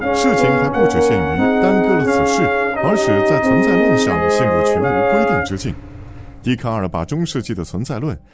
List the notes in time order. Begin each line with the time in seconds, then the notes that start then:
0.00 C#4 G#4 F5
0.37 B3
0.71 A#3 A#4 F#5
1.37 C4 D#4 G#4
2.03 C#4 F5
2.74 D#4 G4 D#5
3.42 C4 G#4
4.09 G#3 G#4 C5
4.78 C#4 C#5 F5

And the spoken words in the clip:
事情还不只限于耽搁了此事，而使在存在论上陷入全无规定之境。笛卡尔把中世纪的存在论